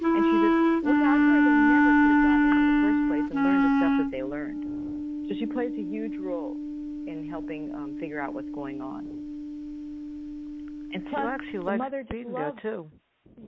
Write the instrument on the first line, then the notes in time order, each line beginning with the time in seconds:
clarinet
0.00 E4
0.82 D4
3.32 C#4
4.10 D4